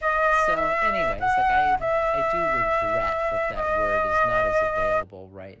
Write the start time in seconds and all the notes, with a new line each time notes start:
0.01 D#5
0.56 E5
1.19 F#5
1.80 E5
3.55 D#5